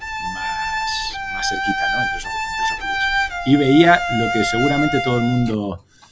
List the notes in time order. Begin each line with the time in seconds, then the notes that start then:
0.00 A5
1.13 G5
2.24 A5
2.80 G5
3.30 F5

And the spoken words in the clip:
más, más cerquita ¿no? entre, esos, entre esos clubes. Y veía lo que seguramente todo el mundo